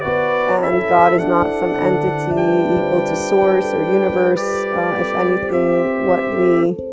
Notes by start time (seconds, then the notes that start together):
0.00 B3 F#4 B4 D5
0.60 C#4 E4 A4 E5
1.18 D4 F#5
1.76 D3
2.32 G3 B4 G5
4.35 G4 D5
5.51 C4 C5 E5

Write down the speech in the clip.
and God is not some entity equal to source or universe. Uh, if anything, what we